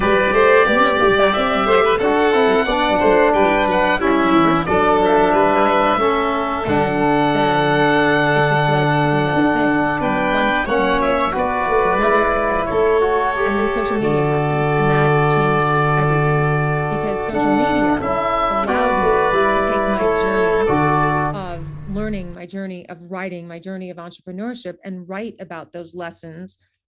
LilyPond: <<
  \new Staff \with { instrumentName = "oboe" } { \time 4/4 \tempo 4 = 90 d''2 e''4 fis''4~ | fis''4 g''8 fis''8 e''4 d''8 e''8~ | e''2 fis''2~ | fis''2. g''4 |
fis''8 e''8 d''2 cis''4~ | cis''4 d''2.~ | d''2 fis''4 e''4 | d''2 cis''4 d''4 | }
  \new Staff \with { instrumentName = "violin" } { \time 4/4 b'8 c''8 d''4. c''16 b'16 a'4 | d''8 c''8 b'4 e'4 a'4 | b'4 a'2.~ | a'2. b'4 |
cis''4 b'2 a'4~ | a'1~ | a'1 | b'2 a'2 | }
  \new Staff \with { instrumentName = "trombone" } { \time 4/4 g'2. fis'8 e'8 | d'2 cis'4 d'4~ | d'4 cis'4 d'2~ | d'1 |
cis'4 fis'4 e'4. fis'8 | g'4 fis'2.~ | fis'2 d'4 e'4 | fis'4 e'2 fis'4 | }
  \new Staff \with { instrumentName = "tuba" } { \time 4/4 g8 a8 b8 g8 c'8 a8 d'8 c'8 | b8 a8 g8 fis8 g8 e8 fis4 | g4 a4 d2~ | d2 d'4 b4 |
ais4 b8 a8 gis4 a4~ | a4 d2.~ | d2 d'4 cis'4 | b8 a8 g4 a4 d4 | }
>>